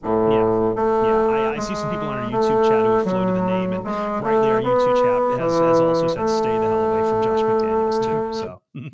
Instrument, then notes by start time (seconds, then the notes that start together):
bassoon
0.03 A2
0.75 A3
1.56 G#3
2.31 A3
3.04 F#3
3.84 G#3
4.23 A3
4.63 B3
5.38 E3
6.16 A3